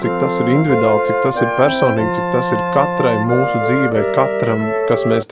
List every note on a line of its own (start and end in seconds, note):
0.00 0.65 F3
0.00 0.65 C4
0.00 0.50 A4
0.00 1.34 F5
0.51 0.67 A#4
0.66 1.32 A3
0.66 1.65 F4
0.66 1.32 C5
1.32 1.63 A#3
1.32 1.65 D5
1.32 1.96 G5
1.63 1.95 C4
1.63 1.97 E4
1.63 3.25 C5
1.96 3.27 F3
1.96 3.92 F4
1.96 3.27 A5
3.25 3.59 A#3
3.25 4.55 D5
3.25 3.93 F5
3.59 3.92 A3
3.93 4.57 G3
3.93 4.58 A#4
3.93 5.23 E5
4.57 5.22 A3
4.57 4.91 A4
4.57 5.23 C#5
4.91 5.23 G4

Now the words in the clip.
cik tas ir individuāli, cik tas ir personīgi, cik tas ir katrai mūsu dzīvei, katram, kas mēs